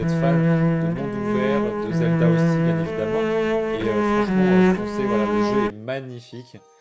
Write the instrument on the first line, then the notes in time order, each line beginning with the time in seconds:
cello
0.00 E3
0.97 G#3
1.90 E3
2.85 A3
3.83 G#3
4.27 F#3
4.75 G#3